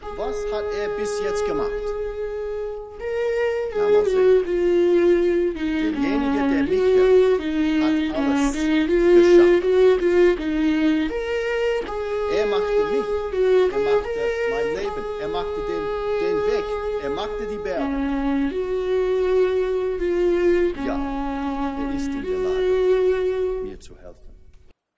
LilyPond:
\new Staff \with { instrumentName = "viola" } { \time 4/4 \tempo 4 = 81 gis'1 | ais'4 gis'8 fis'8 f'4. dis'8 | cis'4 fis'4 dis'4 cis'8 dis'8 | f'4 fis'8 f'8 dis'4 ais'4 |
gis'2 fis'8 gis'8 ais'4 | gis'1 | cis'4 fis'2 f'4 | cis'2 fis'2 | }